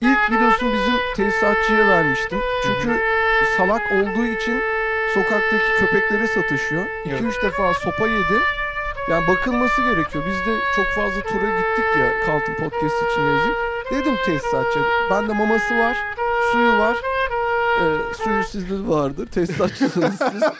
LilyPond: \new Staff \with { instrumentName = "oboe" } { \time 4/4 \tempo 4 = 104 gis'8 a'8 b'4 a'2 | b'4 a'4. gis'8 a'4~ | a'1~ | a'8 b'8 cis''8 d''2 cis''8~ |
cis''8 d''4 cis''2 a'8~ | a'2 ais'2 | c''4 ais'4. gis'4. | ais'4. c''8 ais'4. a'8 | }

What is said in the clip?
İlk biliyorsun bizim tesisatçıya vermiştim. Çünkü salak olduğu için sokaktaki köpeklere satışıyor. 2-3 Evet. defa sopa yedi. Yani bakılması gerekiyor. Biz de çok fazla tura gittik ya Kaltın Podcast için gezdik. Dedim tesisatçıya bende maması var, suyu var. Ee, suyu sizde de vardır. Tesisatçısınız siz.